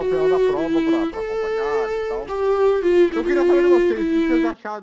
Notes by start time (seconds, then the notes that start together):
0.00 F#4
0.56 E4
1.13 A4
2.28 G4
2.82 F4
3.12 E4
3.23 F4
3.97 E4